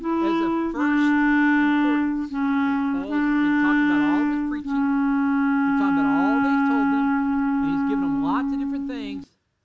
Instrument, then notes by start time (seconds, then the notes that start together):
clarinet
0.00 E4
0.74 D4
2.28 C#4
3.08 D4
4.62 C#4